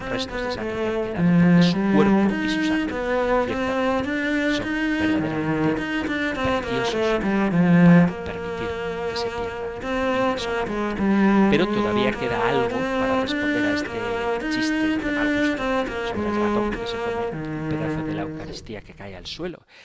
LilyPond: \new Staff \with { instrumentName = "cello" } { \time 4/4 \tempo 4 = 104 c'8 b8 a4 f4 g4 | dis'4 b4 c'4 d'4 | dis'4 dis4 dis'8 d'8 c'8 ais8 | a8 g8 f4 ais2~ |
ais4 c'4 ais8 gis8 g4 | gis4 ais4 c'4 d'4 | ais4 dis'4 d'4 c'8 ais8 | gis4 ais4 dis2 | }